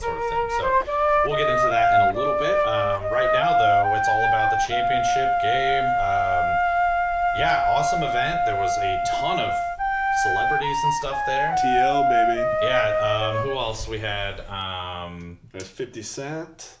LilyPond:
\new Staff \with { instrumentName = "flute" } { \time 4/4 \tempo 4 = 141 ais'4. c''8 d''4 dis''4 | f''4 d''2 dis''4 | f''4 g''2 f''4~ | f''1~ |
f''1~ | f''2. g''4~ | g''4 ais''4 gis''4 fis''4 | f''4 dis''2 cis''4 | }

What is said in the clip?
sort of thing. So we'll get into that in a little bit. Um, right now, though, it's all about the championship game. Um, yeah, awesome event. There was a ton of celebrities and stuff there. To baby. Yeah. Um, who else? We had um, There's 50 Cent.